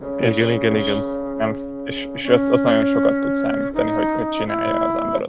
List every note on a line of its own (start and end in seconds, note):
0.00 2.23 C#3
2.23 3.73 C#4
3.73 4.47 D#4
4.47 5.21 E4